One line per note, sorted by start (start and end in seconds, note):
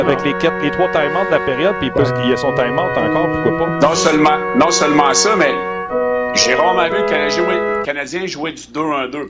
0.00 1.96 F#3
0.00 6.88 F#4
0.00 1.92 A#4
0.00 1.94 C#5
1.92 2.47 B2
1.92 3.89 B4
1.92 3.91 D#5
2.47 2.96 C#3
2.98 3.42 D#3
3.42 3.91 E3
3.91 5.89 F#3
3.91 5.89 A#4
3.91 5.88 C#5
5.89 6.40 B3
5.89 7.85 B4
5.89 6.88 D#5
6.41 6.88 A#3
6.88 7.85 G#3
6.88 7.85 G#4
6.88 7.85 E5